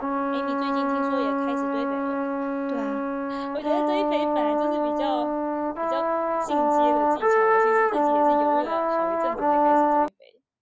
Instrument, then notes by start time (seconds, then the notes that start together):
trombone
0.00 C#4
3.61 D4
5.75 E4
6.47 D4
7.21 A4
7.93 D4
8.65 E4
9.37 D4